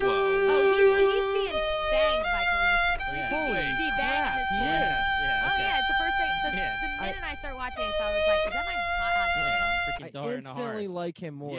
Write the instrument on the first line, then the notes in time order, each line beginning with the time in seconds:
violin
0.00 G4
1.50 D#5
2.23 F5
2.99 G5
7.76 D#5
8.51 F5